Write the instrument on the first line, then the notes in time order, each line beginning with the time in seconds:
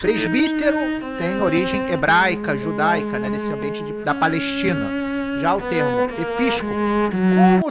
cello
0.01 D#4
1.01 C4
2.04 G#3
4.06 C#4
5.60 B3
6.09 A#3
6.60 G#3
7.12 F#3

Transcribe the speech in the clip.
presbítero termos. tem origem hebraica, judaica, né? Desse ambiente de, da Palestina. Já o termo episcopo, como